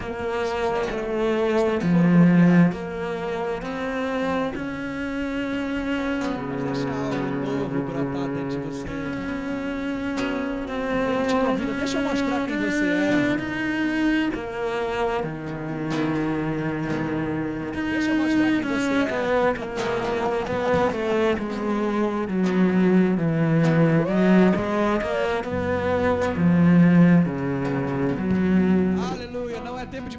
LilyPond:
\new Staff \with { instrumentName = "cello" } { \time 4/4 \tempo 4 = 66 ais4 a4 f4 ais4 | c'4 cis'2 cis4~ | cis4.~ cis16 cis'2 c'16~ | c'8. cis'4 d'4 dis'4 ais16~ |
ais8. dis2~ dis8. dis'8~ | dis'8 cis'8 b8 ais4 b8 a8 gis8~ | gis8 fis4 e4 fis8 gis8 ais8 | b4 f4 cis4 fis4 | }